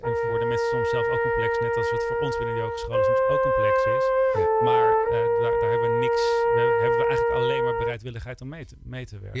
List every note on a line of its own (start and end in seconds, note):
0.02 2.91 A#4
2.91 4.34 C5
4.34 5.04 A4
5.04 7.93 A#4